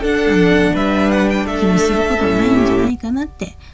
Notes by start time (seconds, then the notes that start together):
0.00 D4 A4 F#5
0.73 G3 B4 E5
1.11 F#5
1.29 G5
1.45 A3 A4 E5
2.16 A2 C#4
2.54 G4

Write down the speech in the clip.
あの気にすることないんじゃないかなって